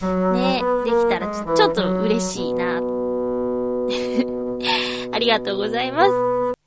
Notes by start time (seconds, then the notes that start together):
0.01 F#3
0.57 B3
0.87 A#3
1.19 G#3
1.44 E3
1.75 F#3
2.33 B2
5.96 B3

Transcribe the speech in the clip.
ね、できたらちょちょっと嬉しいな。ありがとうございます。